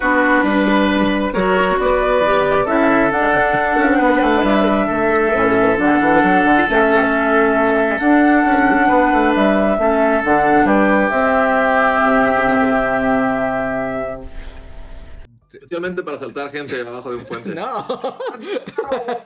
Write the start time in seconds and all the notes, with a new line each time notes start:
0.00 B3 D4 F#4 B4
0.42 G3 B4
1.33 F#3 F#4 A#4 C#5
1.77 B3 B4 D5
2.25 G4
2.64 C#4 E4 A4 E5
3.10 D4 F#5
3.77 C#4
3.98 B3 B4
4.21 A3
4.42 G3 E5
4.86 A3 A4
5.32 A2 C#4
5.76 D3 D4 F#5
6.00 E3
6.22 F#3
6.44 D3
6.68 A3 C#4 E5
7.99 D4 F#5
8.44 C#4
8.87 B3 B4
9.12 A3
9.34 G3 E5
9.78 A3 C#4 A4
10.23 D3 D4 F#5
10.64 G3 G4 B4
11.10 C4 E5
12.03 C3